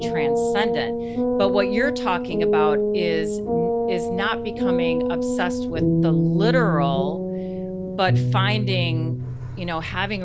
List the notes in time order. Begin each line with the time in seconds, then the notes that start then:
0.00 A#3
1.14 B3
2.30 G#3
3.46 A#3
4.58 B3
5.78 E3
6.93 F#3
8.07 B2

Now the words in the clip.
transcendent. But what you're talking about is, is not becoming obsessed with the literal, but finding, you know, having